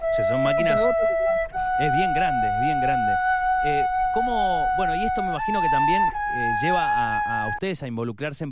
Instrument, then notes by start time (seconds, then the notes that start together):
flute
0.00 E5
1.51 F#5
5.36 A5
6.12 G#5